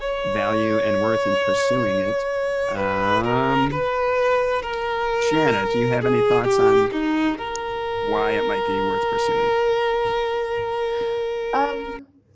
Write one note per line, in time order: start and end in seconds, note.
0.00 2.77 C#5
2.77 3.23 B4
3.23 3.70 A#4
3.71 4.62 B4
4.62 6.00 A#4
6.01 6.44 G#4
6.44 6.90 G4
6.91 7.37 D#4
7.37 11.99 A#4